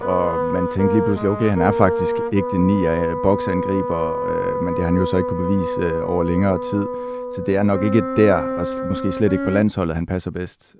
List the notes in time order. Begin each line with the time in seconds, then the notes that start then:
0.00 B3
0.77 A#3
1.15 G#3
1.54 A#3
2.33 B3
7.70 C4
9.24 C#4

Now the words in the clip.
Og man tænkte lige pludselig, okay, han er faktisk ikke den ni af boksangriber, øh, men det har han jo så ikke kunne bevise øh, over længere tid. Så det er nok ikke der, og måske slet ikke på landsholdet, han passer bedst.